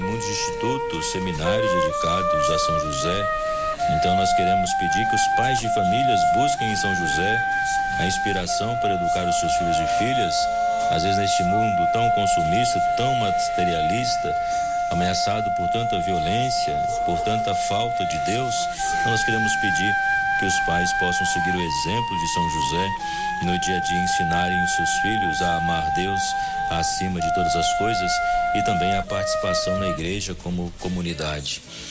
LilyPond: \new Staff \with { instrumentName = "flute" } { \time 4/4 \tempo 4 = 64 ais'4. c''8 d''4 dis''4 | f''4 g''4 f''4 g''4~ | g''4 f''2.~ | f''1~ |
f''1 | g''2. ais''4~ | ais''8 gis''8 g''2.~ | g''4 f''2 dis''4 | }